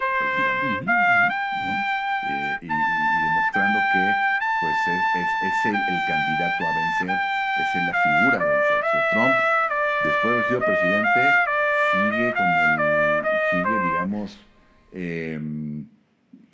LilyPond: \new Staff \with { instrumentName = "trumpet" } { \time 4/4 \tempo 4 = 136 c''2 f''4 g''4~ | g''2 a''2 | g''2 a''2~ | a''4 g''2 a''4 |
g''2 f''4 d''4 | e''2 d''2 | dis''4 f''4 d''4. dis''8 | f''4 d''4 dis''4 c''4 | }